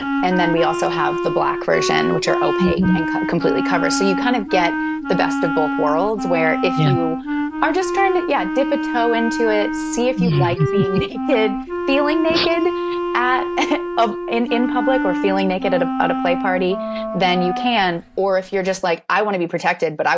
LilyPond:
\new Staff \with { instrumentName = "clarinet" } { \time 4/4 \tempo 4 = 108 cis'8 dis'8 f'2 fis'4 | f'4 dis'4 cis'2 | dis'4 cis'2 c'4~ | c'4 d'8 dis'8 f'4 dis'4~ |
dis'2~ dis'8 f'8 g'4 | c'4 f'2.~ | f'2 d'2 | c'2 a4 b4 | }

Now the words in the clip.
And then we also have the black version, which are opaque Mm-hmm. and co- completely cover. So you kind of get the best of both worlds where if Yeah. you are just trying to yeah dip a toe into it see if you like being naked feeling naked at a, in, in public or feeling naked at a, at a play party then you can or if you're just like i want to be protected but i